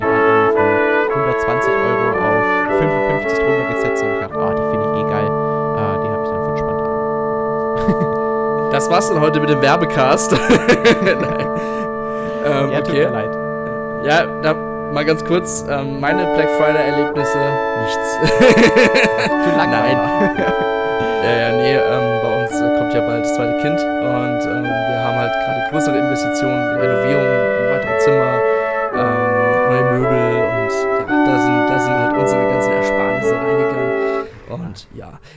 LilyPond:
<<
  \new Staff \with { instrumentName = "trumpet" } { \time 4/4 \tempo 4 = 56 a'8 b'8 cis''4 d''8 e''4. | d''1~ | d''1~ | d''2. fis''4 |
a''2. g''4~ | g''4 fis''2 g''4 | fis''4 e''2 d''4 | e''4 fis''4 e''2 | }
  \new Staff \with { instrumentName = "horn" } { \time 4/4 e'4 a'4. b'8 a'8 g'8 | fis'1~ | fis'1~ | fis'2. a'4~ |
a'4 cis''4 d''4 a'4 | cis''4 d''2 e''4 | d''2 cis''4 b'4 | a'8 g'8 fis'4 b'4 a'8 g'8 | }
  \new Staff \with { instrumentName = "trombone" } { \time 4/4 cis'8 d'8 e'4 d'4 cis'4 | a1~ | a1~ | a2. d'4 |
e'2 fis'4 e'4 | a'1~ | a'4 b'4 a'4 fis'4 | e'4 d'2 cis'4 | }
  \new Staff \with { instrumentName = "tuba" } { \time 4/4 a4. g8 fis8 g8 a4 | d1~ | d1~ | d2. d'4 |
cis'4 a4 d'4 cis'4 | a4 d'2 cis'4 | d'4 g4 a4 b4 | cis'4 d'4 g4 a4 | }
>>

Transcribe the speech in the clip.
Die waren irgendwie von 120 Euro auf 55 runtergesetzt und habe ich gedacht, oh, die finde ich eh geil. Äh, die habe ich dann von spontan noch gekauft. Das war's dann heute mit dem Werbecast. ähm, ja, okay. tut mir leid. Äh, ja, da, mal ganz kurz, ähm, meine Black Friday-Erlebnisse, nichts. Für Langweiler. ja, ja, nee, ähm, bei uns äh, kommt ja bald das zweite Kind und ähm, wir haben halt gerade größere Investitionen, Renovierungen, weitere Zimmer, ähm, neue Möbel und ja, da sind, da sind halt unsere ganzen Ersparnisse reingegangen. Und ja,